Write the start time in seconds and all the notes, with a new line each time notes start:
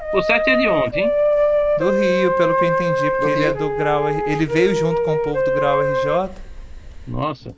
0.00 D#5
0.91 D5
1.79 C5
3.53 G#4
4.48 A#4
5.33 C5